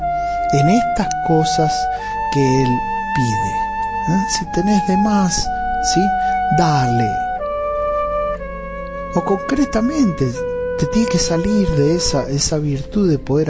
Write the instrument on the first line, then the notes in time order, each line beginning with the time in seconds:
flute
0.00 F5
1.00 F#5
1.97 A5
4.44 G#5
5.42 F#5
7.38 D5
8.38 C#5
10.33 B4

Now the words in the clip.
En estas cosas que Él pide. ¿eh? Si tenés de más, ¿sí? Dale o concretamente te tiene que salir de esa, esa virtud de poder